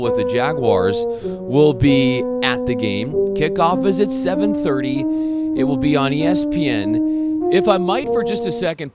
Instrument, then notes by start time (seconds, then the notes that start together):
tuba
0.03 B3
0.61 A#3
1.21 F#3
1.86 B3
3.12 G3
3.71 C4
4.33 D4
4.94 D#4
5.56 C4
6.19 D4
6.80 D#4
7.41 F4
8.04 A#3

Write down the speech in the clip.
with the Jaguars, will be at the game. Kickoff is at 7:30. It will be on ESPN. If I might for just a second